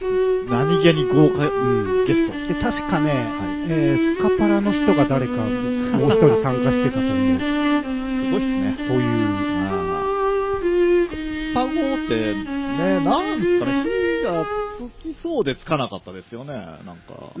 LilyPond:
\new Staff \with { instrumentName = "viola" } { \time 4/4 \tempo 4 = 130 fis'4 g'4 fis'4 g'4 | fis'8 e'8 d'2. | e'4 fis'8 e'8 d'4 b4~ | b4 a4 b4 c'4 |
d'4 c'2 d'4~ | d'4 g'2 f'4 | dis'2. cis'4~ | cis'8 dis'8 f'8 cis'8 ais'4 gis'4 | }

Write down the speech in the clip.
何気に豪華うん。ゲスト。で、確かね、はいえースカパラの人が誰かももう一人参加してたと思う。すごいっすね。という、ああ。スパゴーって、ね、なんですかね、火がつきそうでつかなかったですよね、なんかう。